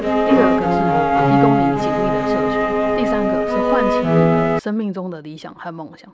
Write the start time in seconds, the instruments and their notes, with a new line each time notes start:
0.00 double bass G#3, viola C4, saxophone G#4, flute D#5
0.34 double bass F#3
0.62 double bass F3, viola C#4, flute F5
0.88 double bass D#3
1.19 double bass C#3
1.74 double bass G#3, viola C4, flute D#5
3.47 viola B3, saxophone B4
4.03 double bass E3, saxophone G#4, flute E5